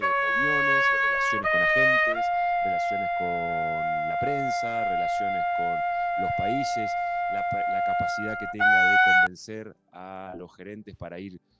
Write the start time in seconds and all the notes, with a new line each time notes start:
0.01 C#5
1.43 D#5
2.14 F5
8.59 F#5